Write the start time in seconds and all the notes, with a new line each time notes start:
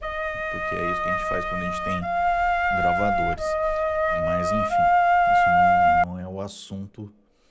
0.01 D#5
2.01 F5
3.36 D#5
4.69 F5